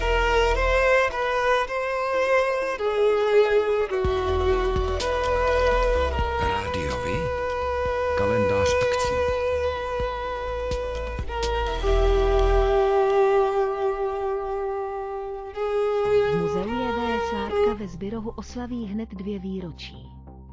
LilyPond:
\new Staff \with { instrumentName = "violin" } { \time 4/4 \tempo 4 = 108 ais'4 c''4 b'4 c''4~ | c''4 gis'2 fis'4~ | fis'4 b'2 ais'4 | b'1~ |
b'1~ | b'16 ais'4 g'2~ g'8.~ | g'1 | gis'2 ais'4. gis'8 | }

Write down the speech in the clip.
Kalendář akcí. V muzeu JV Sládka ve Zbyrohu oslaví hned dvě výročí.